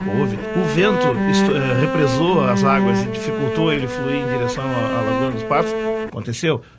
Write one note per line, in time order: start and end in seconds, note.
0.00 0.35 G3
0.40 0.78 A3
0.78 1.15 B3
1.15 1.51 G3
1.51 2.26 C4
2.29 3.04 G3
3.04 3.79 A3
3.79 4.55 B3
4.56 5.31 C4
5.31 6.07 A3